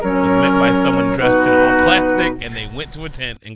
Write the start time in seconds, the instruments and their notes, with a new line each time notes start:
0.00 bassoon F#3, clarinet C#4, oboe A#4, flute C#5
1.18 bassoon B2, clarinet D#4, oboe F#4, flute B4